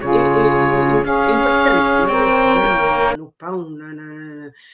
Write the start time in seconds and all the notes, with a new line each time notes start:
0.00 C#3 F4 G#4 C#5
1.03 C#4 G#4 C#5 F5
2.07 C4 A#4 G5
2.65 A#3